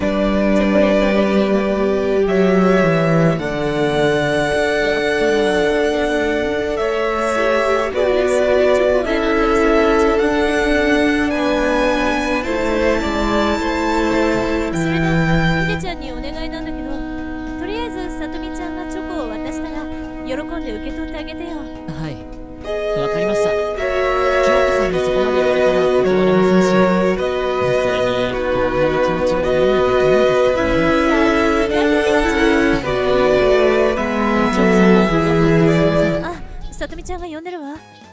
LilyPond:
<<
  \new Staff \with { instrumentName = "violin" } { \time 4/4 \tempo 4 = 53 d''2 e''4 fis''4~ | fis''2 e''4 d''4 | e''4 fis''4 gis''4 a''4~ | a''4 g''4 fis''2~ |
fis''1 | dis''4 e''4 dis''4 cis''4 | dis''4 b'4 dis''4 e''4 | fis''4 d''4 e''4. d''8 | }
  \new Staff \with { instrumentName = "violin" } { \time 4/4 b'2 cis''4 d''4~ | d''2 cis''4 b'4 | a'2 b'4 c''8 d''8 | c''4 b'2.~ |
b'1~ | b'4 cis''4 b'4 ais'4 | b'4 fis'4 b'4. a'8~ | a'4 b'4. a'8 gis'4 | }
  \new Staff \with { instrumentName = "viola" } { \time 4/4 d'4 g'2 a'4~ | a'2~ a'8 g'8 fis'4 | e'4 d'2 e'4~ | e'2 dis'2~ |
dis'1 | gis'4 fis'2.~ | fis'4 dis'4 fis'4 e'4 | d'8 e'8 fis'4 b4 e'4 | }
  \new Staff \with { instrumentName = "cello" } { \time 4/4 g2 fis8 e8 d4 | d'2 a4 b4 | cis'4 d'4 b4 a8 gis8 | a4 e4 b2~ |
b1~ | b4 ais4 b4 fis4 | b2. cis'4 | d'8 cis'8 b8 a8 gis8 fis8 e4 | }
>>